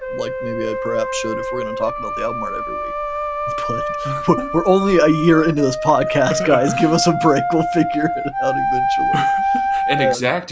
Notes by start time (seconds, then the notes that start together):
0.00 C5
1.84 D5
5.55 D#5
6.48 F5
8.30 G5